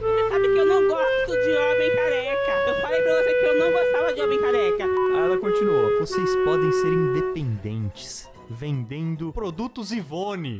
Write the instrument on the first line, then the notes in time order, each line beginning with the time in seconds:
clarinet
0.00 A4
0.30 G4
0.94 C5
1.29 B4
2.25 C#5
2.88 B4
4.16 G#4
4.78 F#4
5.41 G#4
6.09 F#4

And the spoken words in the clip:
Você sabe que eu não gosto de homem careca. Eu falei pra você que eu não gostava de homem careca. Aí ela continuou: Vocês podem ser independentes vendendo produtos Ivone.